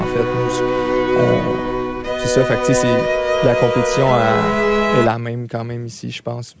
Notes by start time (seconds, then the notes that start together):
0.00 B2 D#4 F#4 B4
2.03 B3 F#4 B4 D#5
3.04 A#3
4.06 G#3 G#4 E5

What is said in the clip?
En fait, nous, on, c'est ça. Fait que tu sais, c'est la compétition à- est la même quand même ici, je pense.